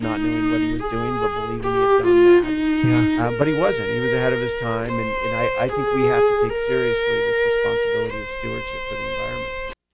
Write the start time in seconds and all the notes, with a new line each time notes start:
0.02 D#4
0.79 G#4
1.63 G4
2.03 F4
2.43 D#4
3.22 A#4
4.88 C5
5.69 G#4
6.49 A#4
8.10 C5